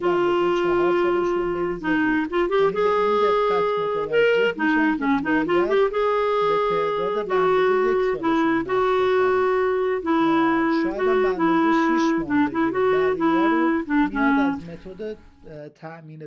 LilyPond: \new Staff \with { instrumentName = "clarinet" } { \time 4/4 \tempo 4 = 132 f'1 | dis'4 f'8 g'8 gis'2~ | gis'4 ais'4 dis'4 cis'8 dis'8 | f'8 g'8 gis'2. |
fis'2 e'4 fis'4~ | fis'2 e'2 | fis'4 e'2 d'8 e'8 | fis'4 e'4. d'8 cis'4 | }